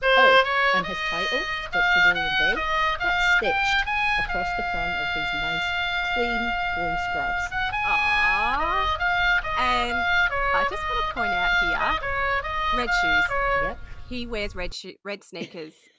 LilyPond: \new Staff \with { instrumentName = "oboe" } { \time 4/4 \tempo 4 = 140 c''4 cis''4 dis''2 | f''4 fis''4 dis''4 f''4 | g''4 gis''4 f''2~ | f''1~ |
f''4. fis''8 gis''2 | dis''4 f''4 dis''4 f''4 | cis''4 dis''4 f''4. dis''8 | cis''4 dis''4 f''4 cis''4 | }